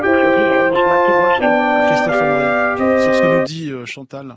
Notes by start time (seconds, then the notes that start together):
0.00 E4 G4 C5 G5
0.72 F4 A5
1.39 B3 D4 D5 G5
2.08 G4 F5
2.78 C4 C5 D#5